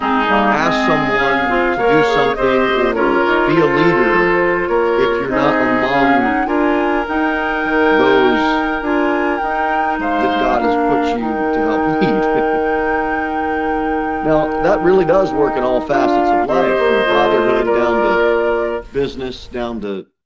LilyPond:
<<
  \new Staff \with { instrumentName = "flute" } { \time 4/4 \tempo 4 = 102 gis'4 dis''4 f''2 | dis''4 cis''4 c''2 | cis''4 dis''4 f''8 fis''8 gis''4 | g''2. gis''4 |
g''4 f''2 g''4~ | g''1~ | g''2. f''4 | dis''2 d''2 | }
  \new Staff \with { instrumentName = "oboe" } { \time 4/4 dis'4 gis'2 cis''4 | c''4 ais'4 a'2 | ais'4 gis'2 ais'4~ | ais'1~ |
ais'4 c''4 ais'2~ | ais'1~ | ais'1 | c''2 ais'2 | }
  \new Staff \with { instrumentName = "clarinet" } { \time 4/4 c'8 ais8 c'4 cis'8 f'8 ais'8 gis'8 | g'4 f'2.~ | f'4 dis'4 cis'8 dis'8 f'4 | dis'2. f'4 |
dis'2 d'4 dis'4~ | dis'1~ | dis'2. f'4 | g'4 f'2. | }
  \new Staff \with { instrumentName = "bassoon" } { \time 4/4 gis8 g8 gis4 cis'8 c'8 ais4 | c'4 cis'8 dis'8 f'4 f4 | ais4 c'4 cis'4 d'4 | dis'4 dis4 dis'4 d'4 |
dis'4 gis4 ais4 dis4~ | dis1~ | dis2 dis'4 d'4 | c'8 ais8 a4 ais2 | }
>>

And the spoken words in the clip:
ask someone to do something or be a leader if you're not among those that God has put you to help lead. now, that really does work in all facets of life, from fatherhood down to business, down to,